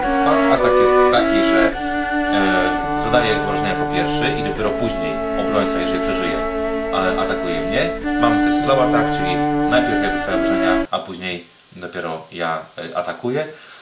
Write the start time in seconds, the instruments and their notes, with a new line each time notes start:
0.00 cello A#3, viola C#4, flute C#5 F#5
0.30 flute E5
0.56 cello B3, viola F#4, flute B4 D5
1.12 cello C#4, viola E4, flute A4 E5
1.72 cello D4, viola D4, flute F#5
2.83 cello D3
4.58 cello A3, viola C#4, flute E5
8.02 viola D4, cello D4, flute F#5
8.59 cello D3
9.71 cello D4
10.26 cello C#4, viola E4, flute E5